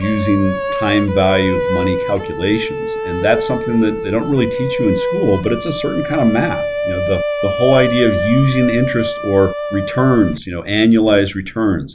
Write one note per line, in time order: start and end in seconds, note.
0.00 1.07 C#5
1.07 2.16 B4
2.18 4.35 A4
4.35 5.43 B4
5.43 10.34 D5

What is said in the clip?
using time value of money calculations. And that's something that they don't really teach you in school, but it's a certain kind of math. You know, the the whole idea of using interest or returns, you know, annualized returns